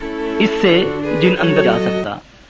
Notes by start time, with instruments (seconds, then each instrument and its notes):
0.00 cello A3, viola C#4, violin E4 A4
0.68 cello D3, viola D4, violin F#4
1.02 violin G#4 B4
1.36 cello F#3, viola F#4, violin A4 C#5
1.70 violin D#5